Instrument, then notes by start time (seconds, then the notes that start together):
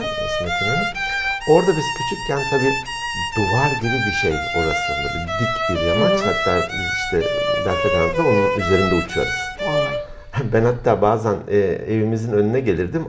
violin
0.00 D#5
0.46 F5
0.94 G5
1.40 A#5
2.36 A5
2.85 A#5
3.32 A5
3.83 G5
4.30 F5
5.27 E5
5.75 D5
6.21 E5
6.68 F#5
7.20 D5
7.68 C#5
8.13 B4
8.59 E5
9.08 F#5
9.58 D5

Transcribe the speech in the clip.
İsmet İnönü. Orada biz küçükken tabii duvar gibi bir şey orası. Böyle dik bir yamaç. Hatta biz işte Delta kanatla onun üzerinde uçarız. Vay. Ben hatta bazen e, evimizin önüne gelirdim.